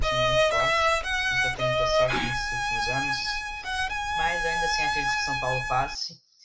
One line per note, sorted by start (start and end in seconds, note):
0.02 0.51 D#5
0.51 1.03 E5
1.03 1.55 F#5
1.58 2.08 D#5
2.08 3.63 G#5
3.63 3.89 F#5
3.89 5.95 G#5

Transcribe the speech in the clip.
time muito forte. Não tá tendo muita sorte nesses últimos anos. Mas ainda assim acredito que o São Paulo passe.